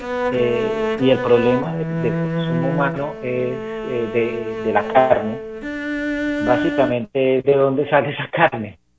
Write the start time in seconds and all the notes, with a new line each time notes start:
0.00 B3
0.35 A3
0.99 B3
1.64 E3
2.99 A3
5.62 D4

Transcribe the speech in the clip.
Y el problema de, del consumo humano es eh, de, de, la carne, básicamente de dónde sale esa carne,